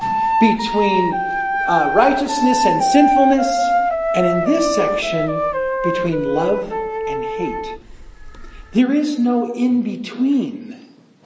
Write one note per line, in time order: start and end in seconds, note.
0.00 0.56 A5
0.57 1.12 A#5
1.12 2.23 G5
2.27 2.79 A5
2.79 3.35 G5
3.36 3.90 F5
3.90 4.45 E5
4.45 5.01 D5
5.02 5.27 E5
5.27 5.53 D5
5.53 6.08 C5
6.10 6.66 B4
6.69 7.80 A4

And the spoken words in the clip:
between uh, righteousness and sinfulness, and in this section, between love and hate. There is no in between.